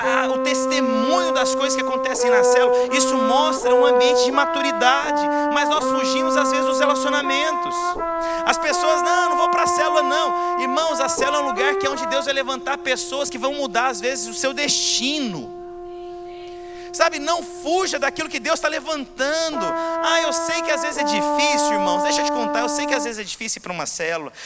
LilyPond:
\new Staff \with { instrumentName = "trombone" } { \time 4/4 \tempo 4 = 83 c'2. b4 | c'4 b4 e'4 d'4 | c'2 f'4 e'4 | f'2. e'8 f'8 |
g'8 e'8 f'2.~ | f'1~ | f'2. e'4~ | e'4 d'2. | }